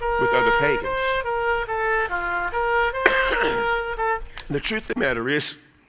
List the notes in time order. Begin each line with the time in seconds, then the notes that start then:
0.00 A#4
0.83 C5
1.24 A#4
1.67 A4
2.09 F4
2.52 A#4
2.92 C5
3.33 A#4
3.97 A4